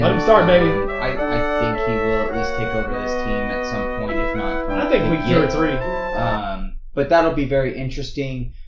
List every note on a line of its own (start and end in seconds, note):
0.00 0.56 D4
0.00 0.58 F#4
0.00 0.57 A4
0.00 0.87 D5
0.56 1.14 G3
0.56 1.15 G4
0.56 0.86 B4
0.87 1.16 C#5
0.87 1.16 E5
1.15 1.75 D4
1.15 2.29 A4
1.15 1.73 D5
1.15 1.74 F#5
1.73 2.32 A3
1.73 2.90 C#5
1.73 2.32 E5
2.29 2.87 A#3
2.29 4.03 F#4
2.29 2.90 F#5
2.87 4.04 B3
2.87 5.25 B4
2.87 4.07 D#5
4.07 6.12 E4
4.07 4.67 E4
4.07 4.34 E5
4.34 4.63 F#5
4.67 5.24 D4
4.67 5.80 G5
5.24 5.52 C4
5.24 6.40 C5
5.52 5.81 B3
5.80 6.40 F#3
5.80 6.38 A5
6.12 6.40 D#4